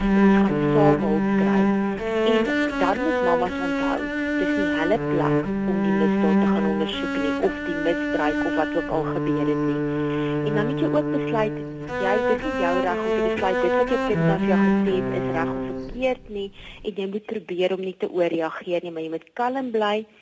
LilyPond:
\new Staff \with { instrumentName = "cello" } { \time 4/4 \tempo 4 = 121 g4 d4 g2 | a4 d'8 cis'8 b4 cis'4 | d'2 d4 g4~ | g2 cis'4 d'4~ |
d'2 d2~ | d1 | b4 c'4 a4 b4 | c'8 e8 g4 c2 | }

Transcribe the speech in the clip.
en ons gaan saam hulp kry." En dan moet mamas onthou, dis nie hulle plek om die misdaad te gaan ondersoek nie of die misbruik of wat ook al gebeur het nie. En dan moet jy ook besluit jy dis nie jou reg om te besluit dit wat jou kind nou vir jou gesê het is reg of verkeerd nie en jy moet probeer om nie te ooreageer nie maar jy moet kalm bly